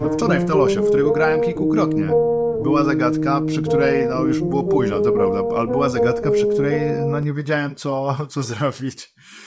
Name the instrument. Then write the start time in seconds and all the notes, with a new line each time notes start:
tuba
0.00 D#3
0.26 F3
0.51 G3
0.76 G#3
1.04 A#3
1.55 D#3
2.08 A#3
2.61 D#3
3.65 A#3
4.14 D#3
4.39 F3
4.65 G3
4.93 G#3
5.17 A#3
5.67 B3
5.95 A#3
6.21 G#3
6.70 A#3